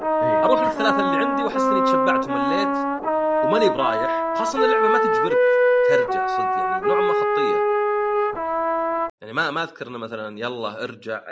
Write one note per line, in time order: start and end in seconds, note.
0.00 0.75 D#4
0.75 1.51 C#4
1.52 2.26 C4
2.26 3.02 C#4
3.03 3.77 D#4
3.77 4.53 E4
4.55 5.30 A4
5.30 6.06 B4
6.07 6.82 F#4
6.82 8.34 G#4
8.35 9.10 E4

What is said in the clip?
إيه. أروح للثلاثه اللي عندي وأحس إني تشبعت ومليت وماني برايح. خاصة إن اللعبة ما تجبرك ترجع صدق. يعني نوعا ما خطية. يعني ما ما أذكر إنه مثلا يلا ارجع.